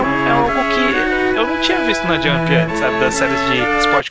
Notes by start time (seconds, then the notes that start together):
0.00 C#3 E4 G#4 C#5
0.44 C#4 G#4 C#5 E5
0.91 D#4 F#4 F#5
1.10 B4
1.33 E4 G#5
2.24 E3
2.66 A3 C#5 A5
3.11 C#4 A4 E5
3.56 D4 D5 F5